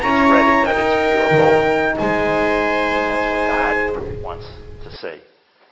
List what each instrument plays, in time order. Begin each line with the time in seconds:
0.00 double bass C#4, horn E4, viola C#5, trumpet A#5
0.65 double bass D#4, horn D#4, viola A#4, trumpet G5
1.31 double bass D#3
1.97 double bass G#3, viola C5, trumpet G#5